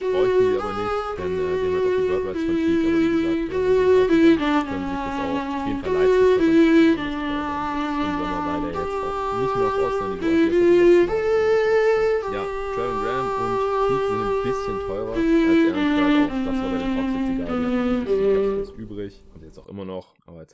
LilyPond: \new Staff \with { instrumentName = "viola" } { \time 4/4 \tempo 4 = 103 fis'4 gis'4 fis'2 | e'2 fis'4 e'8 d'8 | cis'2 fis'4 e'4 | d'2. g'4~ |
g'4. e'8 f'4 a'4~ | a'4 g'2.~ | g'2 e'4 d'4 | c'2 b4 g4 | }